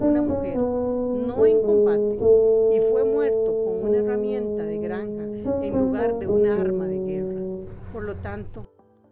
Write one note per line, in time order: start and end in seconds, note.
0.00 0.27 D4
0.28 0.54 C#4
0.54 1.35 B3
1.37 1.62 A3
1.62 2.17 G#3
2.20 3.81 A3
3.81 5.44 G#3
5.44 5.72 C#4
5.72 5.98 C4
5.98 6.25 A#3
6.27 6.54 G#3
6.54 7.63 F#3